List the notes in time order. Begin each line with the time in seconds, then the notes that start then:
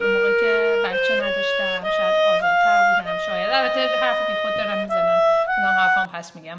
0.00 A#4
0.90 C5
1.21 C#5
1.82 D#5
2.41 F5
3.05 D#5
4.88 E5
5.46 F#5